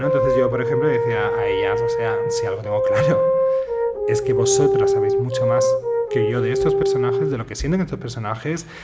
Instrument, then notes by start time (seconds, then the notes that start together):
horn
0.00 C5
0.51 A#4
2.63 C5
3.67 A#4
3.95 G#4
4.21 G4
5.28 C5
5.82 A#4
6.07 G#4
6.33 G4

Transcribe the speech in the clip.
¿no? Entonces yo, por ejemplo, decía a ellas, o sea, si algo tengo claro, es que vosotras sabéis mucho más que yo de estos personajes, de lo que sienten estos personajes,